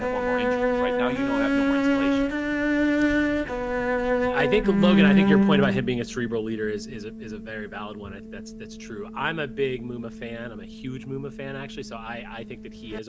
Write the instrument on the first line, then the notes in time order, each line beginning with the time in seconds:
cello
0.00 B3
1.15 C#4
2.30 D4
3.48 B3
4.62 G3
5.77 A3